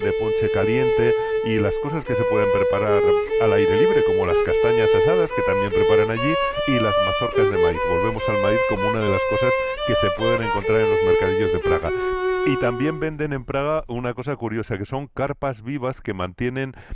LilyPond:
\new Staff \with { instrumentName = "violin" } { \time 4/4 \tempo 4 = 147 a'1~ | a'4 b'2 gis'4 | a'2~ a'8 gis'8 a'4~ | a'4 b'4 a'4 cis''4 |
d''2 g'8 a'8 b'4 | c''4. b'8 c''2 | d''4 c''8 ais'8 a'2~ | a'8 g'8 fis'2. | }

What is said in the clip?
de ponche caliente y las cosas que se pueden preparar al aire libre, como las castañas asadas que también preparan allí y las mazorcas de maíz. Volvemos al maíz como una de las cosas que se pueden encontrar en los mercadillos de Praga. Y también venden en Praga una cosa curiosa, que son carpas vivas que mantienen